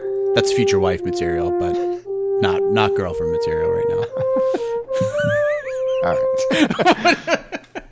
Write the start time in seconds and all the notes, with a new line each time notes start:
0.00 G4
0.97 F4
2.05 G4
3.07 A#4
4.10 C5
4.57 A#4
4.87 C5
5.11 D5
5.63 C5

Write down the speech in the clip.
that's future wife material, but not not girlfriend material right now. All right.